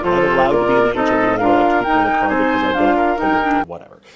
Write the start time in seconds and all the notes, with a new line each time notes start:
0.00 F3 F4 A4 C5
0.49 A#3 A#4 D5
0.93 C4 D#4 A4 D#5
1.37 D4 F4 A#4 F5
1.83 D#4 G5
2.28 C4 C5 G#5
2.73 D4 F4 F5
2.96 A#4
3.17 D#4 G5
3.41 D4